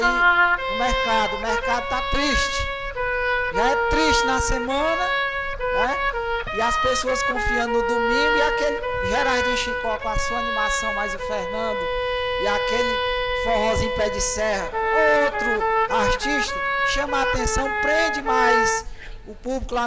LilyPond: \new Staff \with { instrumentName = "oboe" } { \time 4/4 \tempo 4 = 102 f'4 c''4. ais'16 c''16 cis''4~ | cis''4 b'4 ais'2 | cis''4. b'8 cis''8 ais'8 dis''4 | cis''8 gis'8 ais'2 b'4~ |
b'4 cis''2 b'4~ | b'1~ | b'4 a'4 gis'8 a'8 b'8 gis'8 | cis''4 b'8 a'8 gis'4 a'4 | }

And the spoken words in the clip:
ir para o mercado? O mercado está triste. Já é triste na semana, né? E as pessoas confiando no domingo e aquele Gerardinho Chicó com a sua animação, mais o Fernando e aquele forrozinho pé de serra, outro artista, chama a atenção, prende mais o público lá